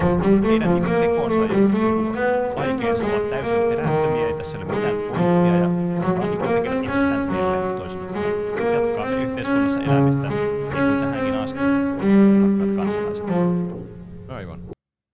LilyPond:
\new Staff \with { instrumentName = "double bass" } { \time 4/4 \tempo 4 = 140 f8 g8 a8 f8 ais4 a8 g8 | a4 b4 c'8 ais8 gis4 | ais4 dis2 gis4 | f2 fis8 gis8 ais8 c'8 |
cis'4 fis2 gis4 | ais4 c'4 cis'4 cis4 | gis4 cis'4 c'4 cis'4 | g2 gis4 f4 | }